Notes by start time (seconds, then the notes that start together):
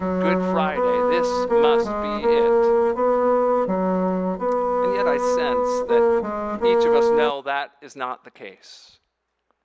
0.00 F#3
0.74 B3
1.48 A#3
1.84 G#3
2.21 A#3
2.94 B3
3.67 F#3
4.38 B3
5.87 A#3
6.21 G#3
6.60 A#3